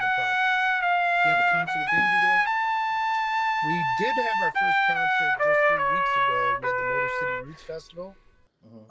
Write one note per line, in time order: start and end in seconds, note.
0.00 0.81 F#5
0.81 1.64 F5
1.66 1.87 F#5
1.87 2.46 G#5
2.46 4.53 A5
4.54 4.95 G5
4.95 5.36 F#5
5.38 5.77 D5
5.77 6.60 C#5
6.62 7.45 B4